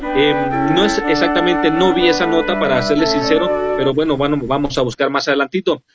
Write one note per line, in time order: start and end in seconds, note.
0.00 0.50 B3
0.00 0.49 D4
0.00 0.50 B4
0.00 0.98 G5
0.51 1.00 C#4
0.51 1.00 E4
0.51 1.97 A4
0.98 2.94 D4
0.98 1.72 D4
0.98 2.44 F#5
1.72 1.96 C#4
1.98 2.19 B3
1.98 2.96 B4
2.19 2.43 A3
2.47 2.96 G3
2.47 3.21 E5
2.94 3.43 A3
2.94 3.43 C#4
2.94 3.95 A4
3.21 3.94 D5
3.43 3.92 D3
3.43 3.92 F#4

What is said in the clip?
Eh, no es exactamente, no vi esa nota para serle sincero, pero bueno, bueno, vamos a buscar más adelantito.